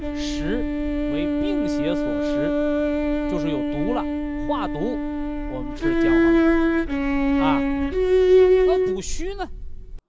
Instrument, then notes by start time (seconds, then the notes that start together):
viola
0.00 D4
5.81 E4
6.87 C#4
7.91 F#4